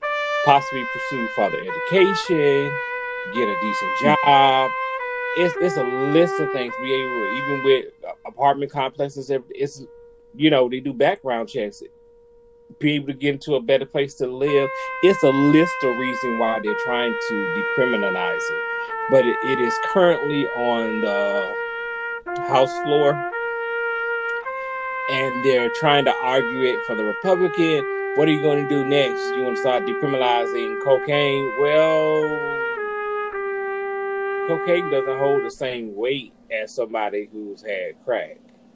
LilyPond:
\new Staff \with { instrumentName = "trumpet" } { \time 4/4 \tempo 4 = 54 d''8 c''4 b'16 a'16 b'4 c''4~ | c''8 b'8 g'4 c''4 ais'4~ | ais'1~ | ais'4 c''2 ais'4~ |
ais'4 a'4 ais'2 | f'4 ais'4 c''4 ais'4~ | ais'8 gis'8 g'2. | c''4 ais'8 gis'8 g'2 | }